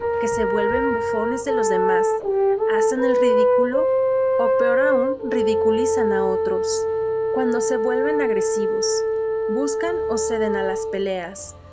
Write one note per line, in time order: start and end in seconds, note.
0.00 1.46 A#4
1.46 2.21 A4
2.23 2.58 G4
2.58 2.95 A4
2.97 3.70 B4
3.70 5.18 C5
5.19 11.11 A4